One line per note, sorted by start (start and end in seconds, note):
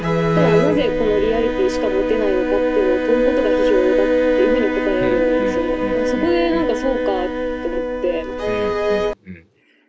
0.00 0.76 E3
0.00 0.78 G#4
0.00 9.13 B4
0.00 0.77 E5
0.77 9.13 B3
0.77 8.38 D#4
0.77 8.36 F#5
8.38 9.13 G#4
8.38 9.13 D#5